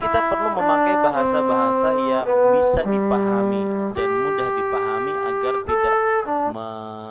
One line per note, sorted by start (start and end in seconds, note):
0.01 0.57 E4
0.58 1.13 D4
1.13 2.24 C4
2.24 2.81 B3
2.85 3.95 G3
3.95 5.64 G4
5.67 6.24 A4
6.25 6.52 D4